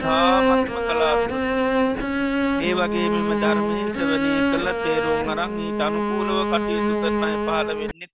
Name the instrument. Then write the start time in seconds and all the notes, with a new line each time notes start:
cello
0.00 C4
0.67 A#3
1.29 C4
2.00 C#4
2.63 G#3
3.94 C#4
4.60 A#3
5.24 G#3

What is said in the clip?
තාමත්ම කලාතුරකින්. ඒ වගේ මෙම ධර්මය සවනය කළ තේරුම් අරං ඊට අනුකූලව කටයුතු කරනය පහළ වෙන්නේ